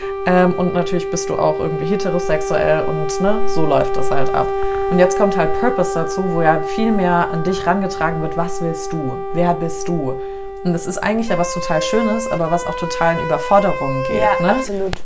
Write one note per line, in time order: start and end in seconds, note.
0.00 11.26 G4
11.26 12.40 C5
12.45 13.53 B4
13.53 14.66 C5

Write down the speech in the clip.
Ähm, und natürlich bist du auch irgendwie heterosexuell und ne, so läuft das halt ab. Und jetzt kommt halt Purpose dazu, wo ja viel mehr an dich rangetragen wird, was willst du? Wer bist du? Und das ist eigentlich ja was total Schönes, aber was auch total in Überforderungen geht. Ja, ne? absolut.